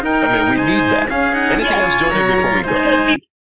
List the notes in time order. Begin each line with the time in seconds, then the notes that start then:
0.00 D#4 A#4 G5
0.55 G#3 C5 G#5
1.08 C#4 G#4 F5
1.32 D#4 F#5
1.59 C#3 F4 C#5 G#5
2.10 F#3 F#4 A#5
2.41 F4
2.61 G#3 D#4 C5 G#5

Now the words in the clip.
I mean, we need that. Anything yes. else, Joni, before we go? Because people,